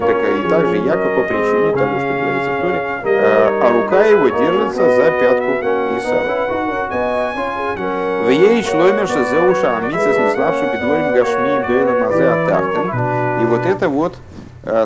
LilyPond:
<<
  \new Staff \with { instrumentName = "trumpet" } { \time 4/4 \tempo 4 = 139 cis''2 dis''2 | f''2. dis''4 | cis''4 b'4 cis''4 dis''4~ | dis''8 e''8 fis''2. |
gis''2 fis''2~ | fis''4 d''4 cis''8. d''16 e''4 | fis''2 cis''4 d''8 cis''8 | d''4 cis''4 b'2 | }
  \new Staff \with { instrumentName = "horn" } { \time 4/4 f'8 fis'8 gis'4 ais'4 gis'4~ | gis'2. ais'4~ | ais'4 gis'4 fis'2~ | fis'2 b'4. ais'8 |
dis''4 cis''8 gis'8 ais'2 | cis''4 b'4. ais'8 b'4 | cis''4 d''4 cis''4 b'4~ | b'4 ais'4 fis'2 | }
  \new Staff \with { instrumentName = "trombone" } { \time 4/4 cis'2. c'4 | cis'2. ais4 | dis'4. e'8 dis'8 cis'8 b4~ | b4 cis'4 dis'8 e'8 fis'4~ |
fis'4 f'4 cis'2 | fis'2. e'8 d'8 | cis'4 b4 fis'2 | g'8 e'8 cis'8 d'16 e'16 d'2 | }
  \new Staff \with { instrumentName = "tuba" } { \time 4/4 ais4 f4 fis4 gis4 | cis2 cis'4 g4~ | g4 gis4 ais4 b4~ | b4 ais4 b8 cis'8 dis'8 cis'8 |
b4 cis'4 fis2 | ais4 b4 fis4 gis4 | ais4 b4 ais4 b4 | e4 fis4 b,2 | }
>>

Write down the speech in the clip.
так и также Яков по причине того, что говорится в Торе, а рука его держится за пятку Исава. В ей шломерша зеуша амица снеславшую бедворим гашмием дуэлем азе атахтен. И вот это вот э,